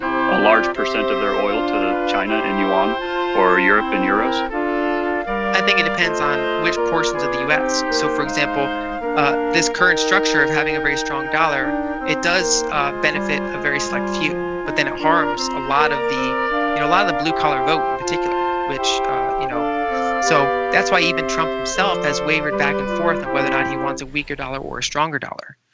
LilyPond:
<<
  \new Staff \with { instrumentName = "flute" } { \time 4/4 \tempo 4 = 80 c''8 d''8 e''4 f''4 g''4 | a''4 g''4 f''2 | dis''4 d''4 c''4 f''4~ | f''4 g''2.~ |
g''4 gis''2. | ais''2 f''4 g''4 | a''4 g''4 f''2 | e''4 d''2 c''4 | }
  \new Staff \with { instrumentName = "oboe" } { \time 4/4 g'4 c''4. b'8 c''4~ | c''4. ais'8 a'4 d''4 | c''4 ais'8 gis'8 g'4 c''4 | ais'1 |
c''1 | ais'8 c''8 d''2 c''4~ | c''2 d''2 | c''2 b'4 g'4 | }
  \new Staff \with { instrumentName = "clarinet" } { \time 4/4 e'8 f'8 g'4 f'4 g'4 | f'4 e'4 f'4 ais'4 | f'2 dis'2 | d'4 dis'2.~ |
dis'4 f'2.~ | f'4 ais'2 g'4 | f'4 g'4 a'4 g'4~ | g'4 a'4 g'8 f'8 e'4 | }
  \new Staff \with { instrumentName = "bassoon" } { \time 4/4 c4 c'4 d'4 e'4 | f'4 c'4 d'4 g4 | a4 ais8 b8 c'8 ais8 gis4 | ais4 dis2 dis'8 d'8 |
c'8 ais8 gis8 g8 gis8 g8 f8 dis'8 | d'8 c'8 ais8 c'8 d'4 e'4 | f'4 e'4 d'8 c'8 b4 | c'4 f4 g4 c4 | }
>>